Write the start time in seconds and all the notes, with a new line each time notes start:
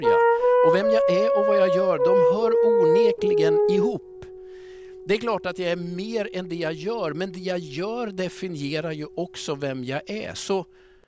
0.02 A#4
0.39 B4
0.79 C#5
1.97 B4
2.38 A#4
3.18 G#4
3.95 F#4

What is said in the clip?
jag? Och vem jag är och vad jag gör, de hör onekligen ihop. Det är klart att jag är mer än det jag gör, men det jag gör definierar ju också vem jag är. Så